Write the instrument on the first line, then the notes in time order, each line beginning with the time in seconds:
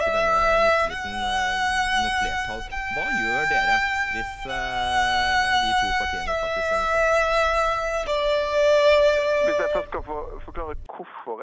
violin
0.00 E5
0.90 F#5
2.71 G5
4.48 F#5
6.26 E5
8.06 D5